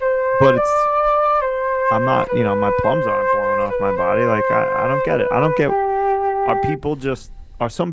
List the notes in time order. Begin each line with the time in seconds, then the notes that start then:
0.00 C5
0.56 D5
1.41 C5
2.27 B4
2.83 C5
3.68 B4
3.96 C5
5.07 B4
5.66 G4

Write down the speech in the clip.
but it's I'm not, you know, my plums aren't blowing off my body. Like I I don't get it. I don't get are people just are some